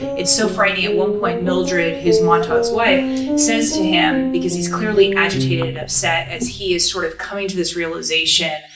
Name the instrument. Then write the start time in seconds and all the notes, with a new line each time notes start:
tuba
0.00 C#4
0.41 F#3
0.82 G#3
1.22 A#3
1.45 C4
1.63 C#4
2.05 A3
2.48 A#3
2.86 C4
3.26 D4
3.71 D#4
4.09 C4
4.50 F3
4.94 G3
5.33 C3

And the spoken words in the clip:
It's so frightening. At one point, Mildred, who's Montag's wife, says to him, because he's clearly agitated and upset as he is sort of coming to this realization